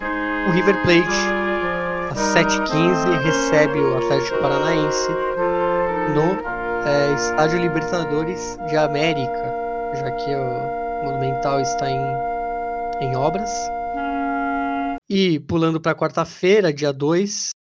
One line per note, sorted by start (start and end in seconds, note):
0.00 1.05 G#3
0.00 1.03 D#4
0.00 2.12 G#4
0.00 1.05 C5
1.03 1.59 G3
1.03 2.10 F4
1.03 2.12 D5
1.60 2.13 F3
2.13 2.67 G3
2.13 2.67 D#4
2.13 2.69 A#4
2.13 3.21 D#5
2.67 3.21 A3
2.67 3.21 C4
2.67 3.76 C5
3.21 4.29 A#3
3.21 3.72 C#4
3.21 4.30 C#5
3.72 4.26 F4
3.72 5.37 A#4
4.29 5.35 D#3
4.29 5.37 F#4
4.29 5.88 C5
5.35 6.42 F3
5.35 5.88 F4
5.35 6.42 A4
5.88 6.42 D#4
5.88 8.56 A#4
6.42 8.56 A#2
6.42 13.92 D4
6.42 8.57 F4
8.56 14.98 A#3
8.56 14.98 A#4
8.56 14.98 F5
13.92 14.98 C#4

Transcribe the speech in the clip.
o River Plate às 7h15 recebe o Atlético Paranaense no Estádio Libertadores de América, já que o Monumental está em, em obras. E pulando para quarta-feira, dia 2,